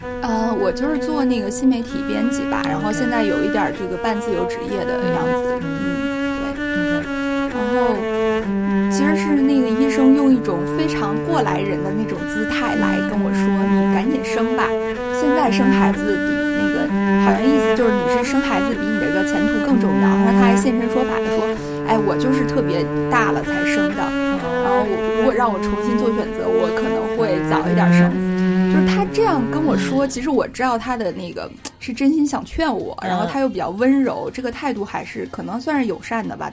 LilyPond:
\new Staff \with { instrumentName = "cello" } { \time 4/4 \tempo 4 = 64 b2 cis'4 d'4 | ais4 b4 cis'4 d'8 cis'8 | b8 a8 g4 a4 d4~ | d4 d'4 g4 a4 |
b8 g8 d'4 g8 a8 b8 cis'8 | d'4 g4 a4 d4~ | d4 d'8 cis'8 b8 a8 gis4 | a4 dis8 f8 fis4 cis4 | }